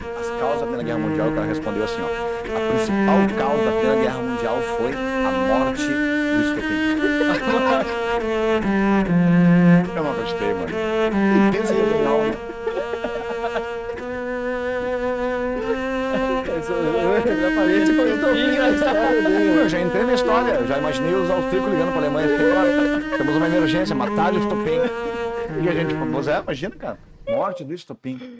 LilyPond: \new Staff \with { instrumentName = "cello" } { \time 4/4 \tempo 4 = 73 ais4 dis4 ais4 a8 g8 | a4 ais4 c'4 d'4 | dis'8 d'8 c'8 ais8 a8 g8 f4 | ais4 a8 g8 a4 ais4~ |
ais4 b2 c'4 | ais4 dis'4 d'4 dis'4 | b4 c'2 d'4 | dis'4 gis4 ais4 dis4 | }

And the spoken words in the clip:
As causas da Primeira Guerra Mundial, o cara respondeu assim, ó. A principal causa da Primeira Guerra Mundial foi a morte do estopim. eu não acreditei, mano. Ele pensa que eu dou em aula, mano. Ver esse foi o estopim estopim, da né? história dele. Né? eu já entrei na história, já imaginei os austríacos ligando pra Alemanha assim, agora, temos uma emergência, mataram o estopim. E a gente, pois é, imagina, cara, morte do estopim.